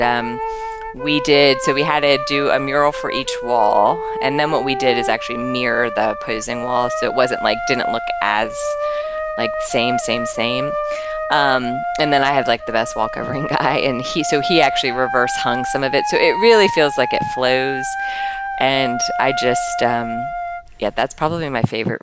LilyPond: \new Staff \with { instrumentName = "flute" } { \time 4/4 \tempo 4 = 93 a'4. b'8 c''4 d''4~ | d''8 c''8 b'4 a'4 g'4 | d''2 dis''4 f''4~ | f''4 d''4 dis''4 f''8 dis''8 |
d''4 dis''4 f''4. dis''8~ | dis''2 f''4 g''4~ | g''8 gis''8 ais''4 gis''4 g''4~ | g''4 f''2. | }